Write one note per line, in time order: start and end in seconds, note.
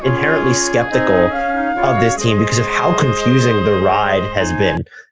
0.00 0.88 C#3
0.00 0.88 F4
0.00 1.75 G#4
0.00 0.87 C#5
0.88 1.27 C4
0.88 1.30 D#4
0.88 1.31 D#5
1.27 1.70 C#4
1.27 1.52 C#4
1.27 2.17 F5
1.53 1.75 D#4
1.74 2.17 C#3
1.74 1.93 F4
1.74 2.19 C#5
1.93 2.14 F#4
2.14 4.77 G#3
2.14 4.32 G#4
2.14 4.77 C5
2.14 4.34 D#5
4.35 4.77 D#4
4.35 4.77 G#5